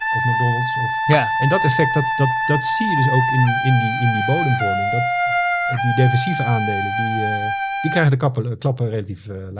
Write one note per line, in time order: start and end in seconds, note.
0.00 3.46 A5
3.46 4.59 G5
4.59 5.75 F5
5.76 8.07 G5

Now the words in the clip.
Of McDonald's. Of... Ja, En dat effect, dat, dat, dat zie je dus ook in, in, die, in die bodemvorming. Dat eh, die defensieve aandelen, die, die krijgen de kappen, klappen relatief laat.